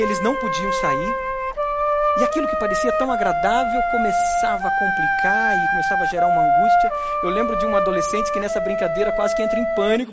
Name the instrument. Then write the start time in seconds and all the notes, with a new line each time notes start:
flute
0.00 C5
1.56 D5
2.29 D#5
3.06 F5
4.59 G5
6.15 F5
6.89 D5
8.46 E5